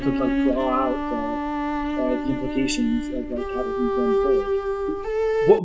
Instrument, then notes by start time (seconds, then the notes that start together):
viola
0.00 C#4
0.57 D4
3.36 G4
5.04 A4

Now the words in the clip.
to like draw out uh, uh, the implications of like capitalism going forward. What,